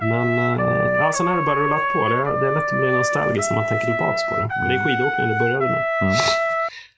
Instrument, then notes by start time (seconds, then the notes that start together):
trumpet
0.00 E5
0.58 D5
1.13 C#5
2.25 D5
3.37 E5
4.49 F#5
5.60 E5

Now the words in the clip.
Men eh, ja, sen har det bara rullat på. Det är, det är lätt att bli nostalgisk när man tänker tillbaka på det. Men Det är skidåkningen det började med. Ja.